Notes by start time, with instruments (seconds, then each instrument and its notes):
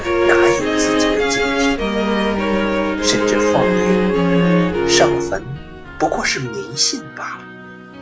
0.00 cello A#3, viola F4, violin A#4 C#5
0.57 cello C4, viola D#4, violin G#4 D#5
1.18 cello C#4, viola C#4, violin F5
1.77 cello G3, viola A#3, violin A#4 D#5
2.37 viola D#4, violin C#5
2.96 cello G#3, violin G#4 C5
3.55 cello F#3
4.11 cello F3, viola C#4, violin C#5
4.44 viola D#4
4.72 cello C#3, viola F4, violin A#4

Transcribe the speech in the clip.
哪有自己的今天？甚至放言，上坟不过是迷信罢了。